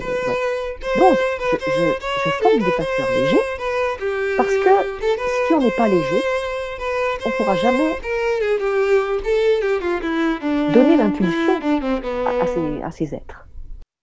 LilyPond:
\new Staff \with { instrumentName = "violin" } { \time 4/4 \tempo 4 = 150 b'2 c''4. b'8 | c''4 cis''4 a'8 b'8 c''4~ | c''4 b'4 g'2~ | g'8 a'8 b'4 c''2~ |
c''4 b'4 c''2 | ais'4 gis'8 g'4. a'4 | g'8 f'8 e'4 d'2 | e'4 d'8 c'8 b2 | }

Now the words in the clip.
Et voilà. Donc, je, je, je forme des passeurs légers parce que si on n'est pas léger, on ne pourra jamais donner l'impulsion à, ces, à ces êtres.